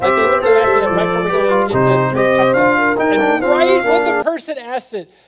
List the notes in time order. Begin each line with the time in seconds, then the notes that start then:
0.00 C4 G4 C5 E5
0.23 B3
0.41 A3 A4 F5
0.62 G3 E5
0.85 F3 D5
1.28 G3 G4 B4
1.49 F4
1.68 C3 D#4 G4 C5
2.11 C4 G4 C5 D#5
2.53 D4 F4 F5
2.78 A#4
2.96 D#4 G5
3.19 D4
3.39 C4 F4 C5 F5
3.83 A#3 D4 A#4
4.03 G#4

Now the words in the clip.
Like they literally asked me that right before we go in, into through customs. And right when the person asked it,